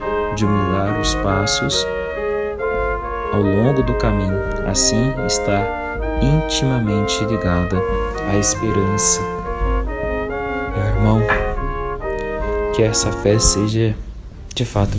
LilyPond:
<<
  \new Staff \with { instrumentName = "trumpet" } { \time 4/4 \tempo 4 = 140 c''4 cis''4 dis''4 f''4 | dis''2 f''4 cis''4 | dis''8 cis''8 c''4 ais'4 dis''4 | f''2 g''2 |
f''4 dis''4 cis''4 dis''4 | c''2 cis''4 dis''4 | f''4 fis''8 f''8 dis''4 cis''4 | dis''4 c''4 ais'4 gis'4 | }
  \new Staff \with { instrumentName = "horn" } { \time 4/4 gis'2 ais'8 c''8 cis''4~ | cis''2 c''4 ais'4~ | ais'4 gis'4 ais'8 gis'8 g'4 | c''4 ais'2. |
c''2 ais'4. c''8 | a'2 ais'4 gis'4~ | gis'4 cis''8 ais'8 c''4 gis'4 | ais'4 gis'4 f'2 | }
  \new Staff \with { instrumentName = "trombone" } { \time 4/4 dis'4 f'4 fis'4 gis'4 | ais'4 gis'4 f'2 | dis'1~ | dis'4 d'4 dis'2 |
c'2 f'4 fis'4 | f'2. dis'4 | cis'2 gis'8 fis'8 f'4 | dis'2 cis'4 c'4 | }
  \new Staff \with { instrumentName = "tuba" } { \time 4/4 gis4 f4 dis4 cis4 | fis4 gis4 a4 ais8 gis8 | g4 gis4 g4 c'4 | gis4 ais4 dis'2 |
a2 ais4 dis4 | f2 ais8 c'8 cis'8 c'8 | cis'8 c'8 ais8 fis8 gis4 cis4 | g4 gis4 ais4 f4 | }
>>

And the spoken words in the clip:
de humilhar os passos ao longo do caminho. Assim, está intimamente ligada à esperança. Meu irmão, que essa fé seja de fato